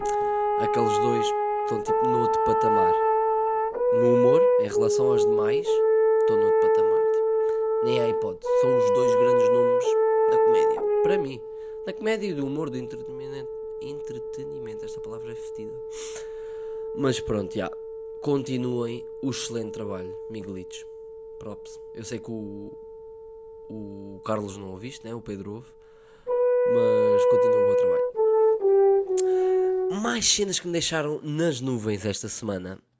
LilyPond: \new Staff \with { instrumentName = "horn" } { \time 4/4 \tempo 4 = 64 gis'2 a'2 | b'4 gis'4 a'2~ | a'4 b'4. a'4 gis'8 | a'1~ |
a'1~ | a'1~ | a'1 | b'2 a'8 g'8 fis'4 | }